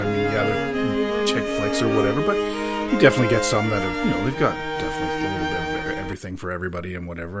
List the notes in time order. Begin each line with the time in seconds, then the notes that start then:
0.00 C#3 G#3 G#4 F5
0.37 A#3
0.71 G#3 C4 D#5
1.09 A#3
1.25 C4
1.45 A#3 C#4
1.81 G4
2.16 G#3 D#4 G#4
2.52 A#4
2.88 C5 F5
3.59 A#3 D4 A#4
4.33 D#3 D#4 G5